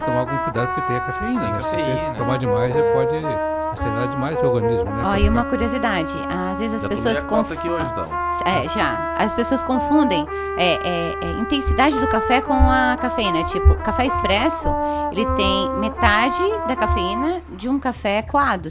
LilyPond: \new Staff \with { instrumentName = "trombone" } { \time 4/4 \tempo 4 = 111 dis'8 e'8 fis'4. e'8 dis'4 | cis'8 b8 ais4 dis'4 cis'4 | b8 ais8 cis'2.~ | cis'2 e'4 f'4 |
e'2 d'4 g'4~ | g'2 a'4 d'4 | e'8 f'8 g'8 e'8 f'8 e'8 d'4 | c'4. f'4 e'8 f'4 | }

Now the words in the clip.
tomar algum cuidado porque tem a cafeína, Tem né? Se cafeína. você tomar demais, Ah. você pode acelerar demais o organismo, né? Ó, e uma curiosidade, às vezes as Já pessoas a cota confu- aqui hoje, então. É, já. As pessoas confundem é, é, é, intensidade do café com a cafeína. Tipo, café expresso, ele tem metade da cafeína de um café coado,